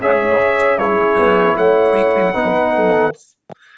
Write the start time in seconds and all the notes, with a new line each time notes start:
0.00 C#4 G#4 C#5 E5
0.78 E4 G#4 C#5
1.19 B3
1.56 A3 C#5 F#5
2.33 B3 D#4 B4
2.75 A4